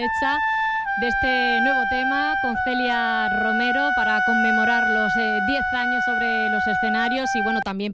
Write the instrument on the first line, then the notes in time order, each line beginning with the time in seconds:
clarinet
0.00 A5
0.85 G5
2.53 F#5
7.21 G5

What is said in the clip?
hecha de este nuevo tema con Celia Romero para conmemorar los 10 eh, años sobre los escenarios y bueno, también